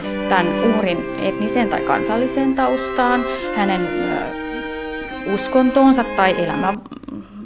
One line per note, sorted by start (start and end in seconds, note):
0.00 0.87 G3
0.00 0.85 D4
0.00 0.84 B4
0.00 0.86 D5
0.84 2.55 C3
0.84 2.56 E4
0.84 2.53 G4
0.84 2.55 C5
2.55 3.40 C4
2.55 3.39 G4
2.55 3.82 C5
2.55 3.40 E5
3.39 4.24 D4
3.39 4.23 F4
3.39 4.25 F5
3.82 5.09 A#4
4.24 5.09 D#4
4.24 6.74 D#4
4.24 5.94 G5
5.10 5.94 C4
5.10 6.74 C5
5.94 6.74 G#3
5.94 6.74 G#5